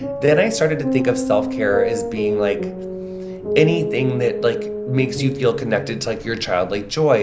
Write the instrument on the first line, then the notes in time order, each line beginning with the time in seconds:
tuba
0.00 C#4
0.82 C4
1.71 A#3
2.15 G#3
2.57 F#3
3.44 G#3
5.16 C#3